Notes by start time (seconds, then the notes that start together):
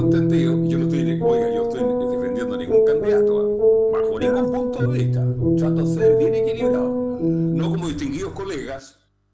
0.00 E3
1.20 A#3
1.77 B3
2.69 A3
3.00 G#3
3.58 A3
4.20 B3
4.79 B2
5.42 E3
5.98 A3
6.59 B3
7.19 E3